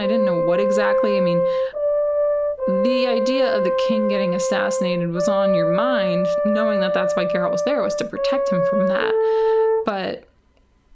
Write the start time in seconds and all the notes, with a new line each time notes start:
0.00 C5
1.73 D5
2.58 C5
5.14 D5
8.14 C#5
8.99 A4